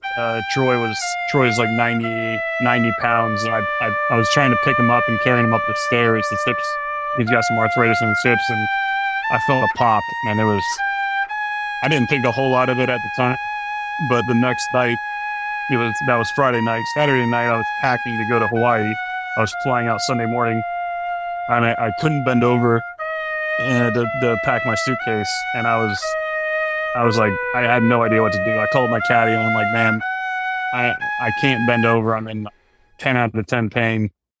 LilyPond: \new Staff \with { instrumentName = "trumpet" } { \time 4/4 \tempo 4 = 60 g''4 f''4 e''4 d''4~ | d''2.~ d''16 f''8.~ | f''16 g''4 a''8 ais''4 g''8 gis''8.~ | gis''1~ |
gis''8 ais''4 gis''4 fis''4 f''8~ | f''2. dis''4 | e''4 fis''4 dis''4 b'4 | dis''4 f''4 fis''4 gis''4 | }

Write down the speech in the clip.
Uh, Troy was, Troy's like 90, 90 pounds. And I, I, I was trying to pick him up and carrying him up the stairs. His hips, he's got some arthritis in his hips and I felt a pop and it was, I didn't think a whole lot of it at the time, but the next night it was, that was Friday night. Saturday night, I was packing to go to Hawaii. I was flying out Sunday morning and I, I couldn't bend over uh, to, to pack my suitcase. And I was, I was like, I had no idea what to do. I called my caddy and I'm like, man, I, I can't bend over. I'm in 10 out of the 10 pain.